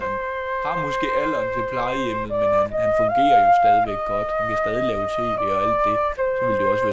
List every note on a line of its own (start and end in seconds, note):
0.00 2.28 C5
2.29 2.67 D5
2.70 3.08 D#5
3.08 3.85 F5
3.86 5.37 D#5
5.37 6.14 D5
6.17 6.92 C5